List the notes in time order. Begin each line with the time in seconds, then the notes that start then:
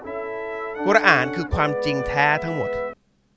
0.00 C#4 E4 A4 E5
0.74 D4 F#5
1.14 C#4
1.48 G#3 B3 B4 D5
2.23 E5